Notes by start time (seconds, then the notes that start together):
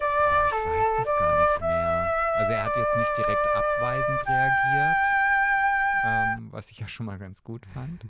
0.00 D5
0.51 A4
1.05 D5
1.60 E5
2.64 D5
4.25 G5